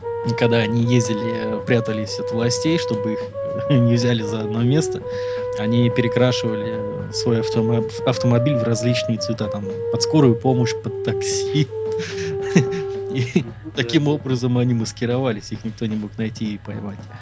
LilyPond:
\new Staff \with { instrumentName = "horn" } { \time 4/4 \tempo 4 = 144 ais'2 b'2 | cis''4 b'2. | cis''4. b'8 ais'8 gis'8 fis'4 | b'1~ |
b'4 a'2 ais'8 c''8 | d''4 dis''4 d''8 c''8 ais'4~ | ais'4 a'4 g'2 | a'4 g'2. | }